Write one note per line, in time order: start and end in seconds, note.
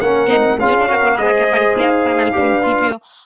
0.00 0.27 A#3
0.00 0.29 C#4
0.00 0.60 A#4
0.00 0.58 F#5
0.27 0.56 C4
0.27 0.58 D#4
0.59 1.16 C#4
0.59 0.88 F4
0.59 0.88 G#4
0.59 1.17 F5
0.88 1.17 F#4
0.88 1.17 A#4
1.16 1.74 G#3
1.16 2.32 G#4
1.16 2.36 C5
1.16 1.76 D#5
1.76 2.34 D#4
1.76 2.92 F5
2.32 2.92 D4
2.32 2.61 G4
2.32 2.92 B4
2.62 2.91 F4